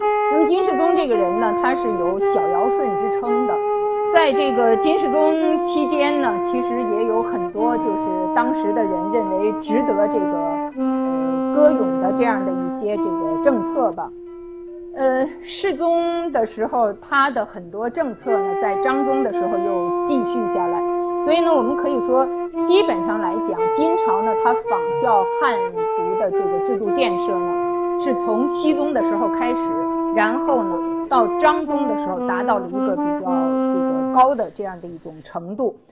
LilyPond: \new Staff \with { instrumentName = "saxophone" } { \time 4/4 \tempo 4 = 56 gis'8 fis'8 f'4 g'4 gis'4 | g'4 f'2 dis'4~ | dis'4 d'4 c'2 | e'4 f'2.~ |
f'4 g'4 f'2~ | f'4 e'4 a'4 ais'4 | a'8 g'8 f'2 e'4~ | e'4 f'8 d'8 b8 c'16 d'16 c'4 | }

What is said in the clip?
那么金世宗这个人呢，他是有小尧舜之称的，在这个金世宗期间呢，其实也有很多就是当时的人认为值得这个呃歌咏的这样的一些这个政策吧。呃，世宗的时候，他的很多政策呢，在章宗的时候又继续下来，所以呢，我们可以说，基本上来讲，金朝呢，它仿效汉族的这个制度建设呢，是从熙宗的时候开始。然后呢，到章宗的时候达到了一个比较这个高的这样的一种程度。